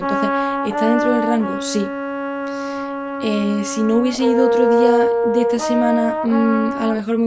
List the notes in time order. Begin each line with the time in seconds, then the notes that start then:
0.01 C#4
0.70 D4
1.39 C#4
4.19 A#3
5.58 D#4
6.28 C#4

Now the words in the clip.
Entonces, ¿está dentro del rango? Sí. Eh, si no hubiese ido otro día de esta semana, mm, a lo mejor me